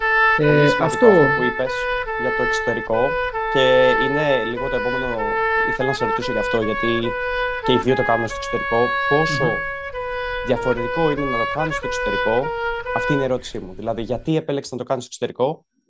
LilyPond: \new Staff \with { instrumentName = "oboe" } { \time 4/4 \tempo 4 = 145 a'4 b'4 a'2 | b'4 a'2 b'4 | a'2. b'4~ | b'8 a'4. gis'8 a'8 b'4 |
cis''4 b'4. a'8 gis'4 | cis''1 | b'4. ais'8 b'4 cis''4 | b'16 cis''16 b'4. ais'4 b'4 | }